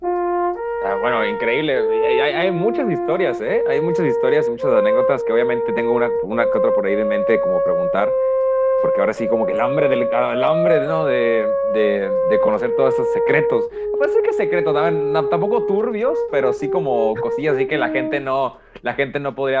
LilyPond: \new Staff \with { instrumentName = "horn" } { \time 4/4 \tempo 4 = 105 f'4 ais'2 a'4 | f'2 ais'2 | c''4 ais'2 c''4 | cis''2 c''2 |
cis''2 dis''4 cis''4~ | cis''4 c''4 ais'2 | gis'1 | ais'8 gis'8 g'8 gis'8 ais'8 g'8 dis'4 | }